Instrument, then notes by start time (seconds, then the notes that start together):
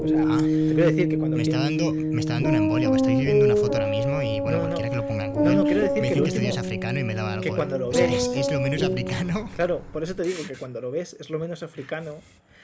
tuba
0.00 D#3
2.43 D#4
2.83 C4
3.25 G#3
3.67 C#4
5.35 D4
5.79 C#4
6.15 F#3
7.93 B3
8.34 C#4
8.78 F#3